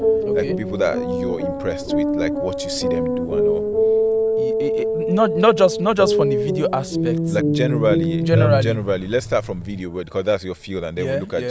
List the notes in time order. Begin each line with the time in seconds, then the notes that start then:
0.00 A3
0.21 G#3
0.46 F#3
0.91 B3
1.38 C#4
1.89 D4
2.33 C#4
2.81 B3
3.30 G#3
3.72 A3
6.00 G#3
6.45 F#3
6.91 E3
7.36 D3
7.86 E3
8.31 A2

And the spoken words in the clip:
Okay. Like people that you're impressed with, like what you see them do and all. Y- i- i- not not just not just from the video aspect. Like generally, Generally. um, generally. Let's start from video because that's your field, and then Yeah, we look at yeah.